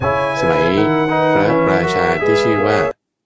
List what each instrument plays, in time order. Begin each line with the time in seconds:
0.00 tuba C#3, trombone E4, horn C#5, trumpet G#5
0.36 horn B4
0.73 tuba D#3, horn A#4, trumpet F#5
1.08 trombone D#4, horn B4
1.46 tuba E3, trombone C#4, trumpet E5
1.82 tuba F#3, trombone F#4, horn A#4
2.19 tuba G#3, trombone G#4, horn B4
2.58 tuba A#3, horn C#5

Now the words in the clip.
สมัยพระราชาที่ชื่อว่า